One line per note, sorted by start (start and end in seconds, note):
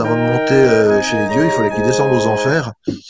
0.00 0.63 D#4
0.00 0.86 A#4
0.00 1.27 D#5
0.00 0.87 G5
0.65 0.86 C#4
0.86 1.09 C4
0.86 2.53 D#4
0.86 1.29 G#5
1.10 1.28 A#3
1.27 1.48 G#3
1.27 1.69 C#5
1.27 1.69 A#5
1.48 1.69 G3
1.69 2.53 G#3
1.69 2.53 C5
1.69 2.53 G#5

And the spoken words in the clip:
Avant de monter euh, chez les dieux, il fallait qu'ils descendent aux enfers,